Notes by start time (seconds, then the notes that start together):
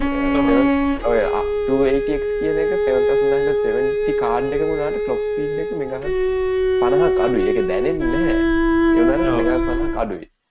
0.00 C#4
1.01 G#4
6.03 F#4
7.98 E4